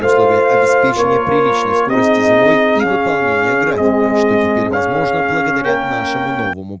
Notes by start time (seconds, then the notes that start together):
0.00 A3 F4 C5 F5
0.95 A#3 A#4 C#5
1.89 C4 D#4 G#4 D#5
2.79 C#4 F5
3.76 G#3 C4 D#5
4.69 C#4 F5
5.63 A#3 A#4 G5